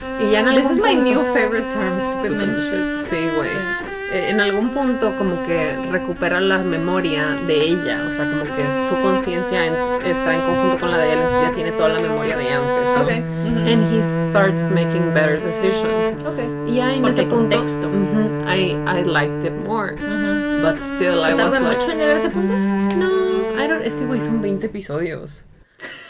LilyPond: \new Staff \with { instrumentName = "cello" } { \time 4/4 \tempo 4 = 78 c'4 b4 c'4 d'4 | e'8 f'8 g'4 c'2 | cis'2 d'4 c'4 | b4 c'4 b4 a4 |
b4 e2. | a4 d2.~ | d2 d'4 cis'4 | b8 a8 g4 a4 d4 | }